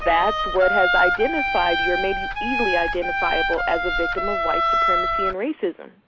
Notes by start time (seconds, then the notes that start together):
0.00 D#5
0.59 F5
1.18 G5
2.35 G#5
3.01 G5
3.57 F5
4.15 E5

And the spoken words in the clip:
that's what has identified you or made you easily identifiable as a victim of white supremacy and racism